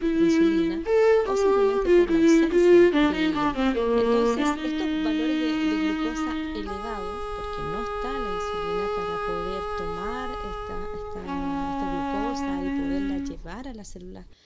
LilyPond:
\new Staff \with { instrumentName = "viola" } { \time 4/4 \tempo 4 = 144 e'2 a'4 g'4~ | g'8 f'8 e'4 f'4 d'8 dis'8 | d'8 c'8 ais4. d'8 dis'4~ | dis'1 |
gis'1~ | gis'1~ | gis'2. cis'4~ | cis'1 | }